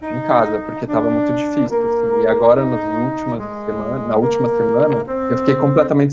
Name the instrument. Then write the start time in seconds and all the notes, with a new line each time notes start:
bassoon
0.01 D#4
0.87 D4
1.70 A#3
2.54 D#4
3.38 G#3
4.20 A#3
5.06 C4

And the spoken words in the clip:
em casa, porque estava muito difícil, assim. E agora, nas últimas semanas, na última semana, eu fiquei completamente